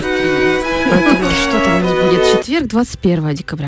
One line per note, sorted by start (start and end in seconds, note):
0.00 0.61 D#4
0.00 0.62 F#4
0.00 1.20 B4
0.00 0.63 F#5
0.61 1.21 E4
0.61 1.22 G#5
1.20 1.80 A#3
1.20 1.81 C#4
1.20 1.81 C#5
1.20 1.52 F#5
1.52 1.82 E5
1.80 2.41 B3
1.80 2.42 F#4
1.80 2.13 B4
1.80 2.42 D#5
2.14 2.42 A4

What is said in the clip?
супер принято. Это у нас что там у нас будет? Четверг, 21 декабря.